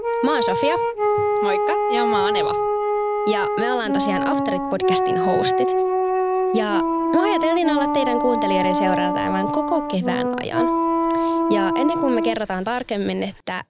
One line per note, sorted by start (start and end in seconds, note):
0.00 0.94 A#4
0.94 3.79 G#4
3.81 4.75 C#4
4.75 6.65 F#4
6.65 7.58 E4
7.58 9.97 D4
9.97 10.44 B3
10.48 12.39 E4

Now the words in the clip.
Mä oon Sofia. Moikka, ja mä oon Eva. Ja me ollaan tosiaan Afterit podcastin hostit. Ja me ajateltiin olla teidän kuuntelijoiden seurana tämän koko kevään ajan. Ja ennen kuin me kerrotaan tarkemmin, että